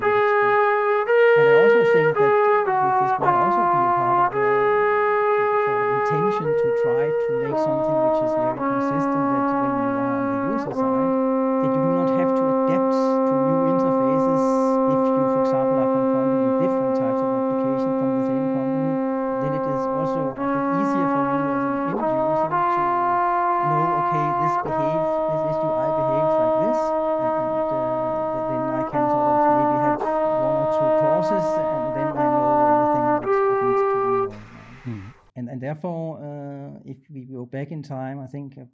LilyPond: \new Staff \with { instrumentName = "trombone" } { \time 4/4 \tempo 4 = 56 gis'4 ais'4 gis'8 fis'8 f'4 | gis'2 ais'4 dis'4 | cis'2 c'2~ | c'1~ |
c'2. cis'4~ | cis'8 dis'8 f'2 dis'4~ | dis'2. d'4 | dis'2 d'4 g'4 | }